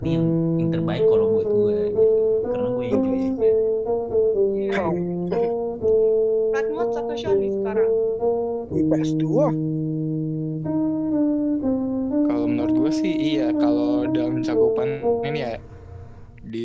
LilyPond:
\new Staff \with { instrumentName = "tuba" } { \time 4/4 \tempo 4 = 124 e2 a4 gis4 | a4 b4 c'4 a4 | ais8 a8 g4 f4 ais4 | a2 ais4 g4 |
a4 ais4 dis2~ | dis2 dis'4 d'4 | c'4 d'4 dis'2 | d'4 dis'4 a4 ais4 | }